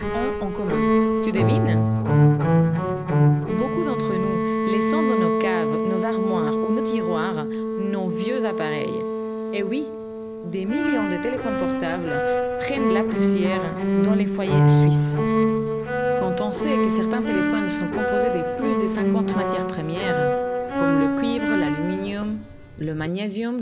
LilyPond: \new Staff \with { instrumentName = "double bass" } { \time 4/4 \tempo 4 = 87 gis4 a4 a,4 d8 e8 | fis8 d8 a2.~ | a1~ | a2.~ a8 d'8~ |
d'8 c'4 b4 a8 g8 fis8 | g4 d4 a4 b4 | a4 d'4 b4 a8 g8 | fis4 b4 cis'4 d'4 | }